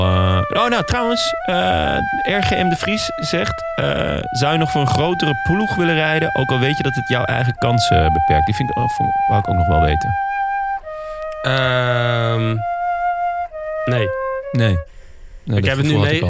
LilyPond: \new Staff \with { instrumentName = "flute" } { \time 4/4 \tempo 4 = 129 d''2 e''4 fis''4 | g''4 fis''4 e''2~ | e''4 fis''2 g''4~ | g''1~ |
g''16 f''4 g''4 gis''4 g''8.~ | g''16 f''4 g''2 dis''8.~ | dis''2. f''4~ | f''4 dis''4 c''4 cis''4 | }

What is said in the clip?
eh, Oh, nou trouwens, eh, RGM de Vries zegt: eh, zou je nog voor een grotere ploeg willen rijden? Ook al weet je dat het jouw eigen kansen beperkt. Die vind ik, vond- wou ik ook nog wel weten. Ehm, nee. Nee. Nee, ik, heb het nu mee, al.